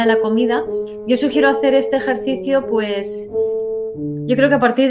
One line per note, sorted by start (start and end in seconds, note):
0.01 0.64 A3
0.64 1.30 G#3
1.32 1.97 A3
1.97 2.29 G#3
2.29 2.62 F#3
2.62 3.28 G#3
3.31 3.94 A3
3.94 4.60 D3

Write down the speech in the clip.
de la comida, yo sugiero hacer este ejercicio, pues yo creo que a partir